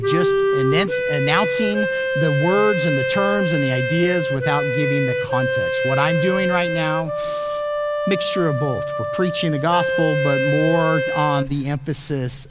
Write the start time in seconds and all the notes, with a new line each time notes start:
0.00 G4
0.87 B4
1.74 C5
4.40 B4
5.28 C5
7.05 D5
9.69 C5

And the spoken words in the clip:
just announcing the words and the terms and the ideas without giving the context. What I'm doing right now mixture of both. We're preaching the gospel, but more on the emphasis